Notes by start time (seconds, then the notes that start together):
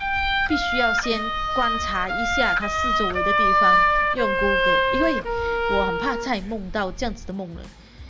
0.00 G5
0.49 F5
1.02 D#5
2.07 F5
2.61 D#5
3.14 D5
4.16 C5
5.24 A#4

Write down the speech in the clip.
必须要先观察一下它四周围的地方，用 Google，因为 我很怕再梦到这样子的梦了。